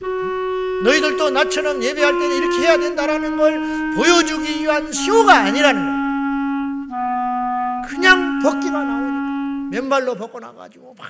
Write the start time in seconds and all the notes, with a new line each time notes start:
0.01 F#4
1.96 F4
2.94 D#4
4.92 C#4
6.88 B3
7.90 C#4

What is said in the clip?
너희들도 나처럼 예배할 때는 이렇게 해야 된다라는 걸 보여주기 위한 쇼가 아니라는 거예요. 그냥 벗기가 나오니까 맨발로 벗고 나가지고 막